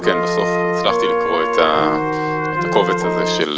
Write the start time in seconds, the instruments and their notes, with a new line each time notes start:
0.00 tuba F3, trombone F4, horn A4, trumpet D#5
0.85 tuba A#3, horn A#4, trumpet C#5
1.72 tuba D#3, trombone F#4, trumpet C5
2.55 tuba F3, trombone F4, horn A4
3.02 trombone D#4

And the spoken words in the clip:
כן, בסוף הצלחתי לקרוא את, ה, את הקובץ הזה של